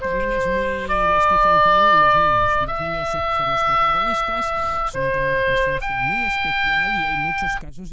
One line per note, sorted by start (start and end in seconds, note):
0.00 0.88 C5
0.88 2.67 D5
2.67 4.91 E5
4.93 5.80 C5
5.80 7.60 G5